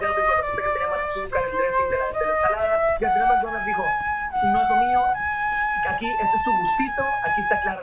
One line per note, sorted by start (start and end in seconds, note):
0.00 0.42 D#5
0.42 1.28 D5
1.31 2.12 C5
2.12 2.55 D#5
2.56 2.98 E5
3.01 3.44 F#5
3.44 4.30 G#5
4.30 5.14 F#5
5.14 5.99 G#5
6.02 6.85 A5
6.85 7.71 G#5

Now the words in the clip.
healthy, pero resulta que tenía más azúcar el dressing de la, de la ensalada, y al final McDonald's dijo, no es lo mío, aquí, este es tu gustito, aquí está clara